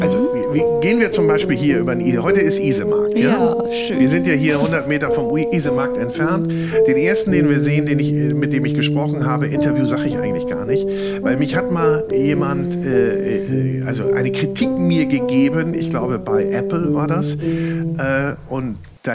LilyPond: \new Staff \with { instrumentName = "tuba" } { \time 4/4 \tempo 4 = 107 b4 ais4 gis8 fis8 f4 | g4 gis4 ais4 c'4 | cis'4 ais4 b4 e4 | a4 d2.~ |
d4 d'4 b4 g4 | c'8 b8 a8 g8 f4 g4 | c4 g4 c'4 b4 | e8 fis8 g4 d4 e4 | }